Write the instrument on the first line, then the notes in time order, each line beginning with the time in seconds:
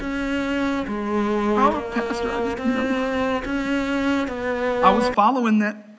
cello
0.00 C#4
0.87 G#3
1.72 A#3
2.58 C4
3.45 C#4
4.27 B3